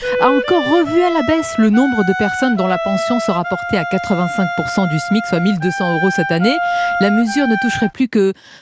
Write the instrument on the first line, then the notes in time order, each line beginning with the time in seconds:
clarinet
0.02 B4
0.43 D5
0.84 E5
1.72 F#5
2.56 E5
3.42 F5
5.59 G5
6.39 F5
7.25 G5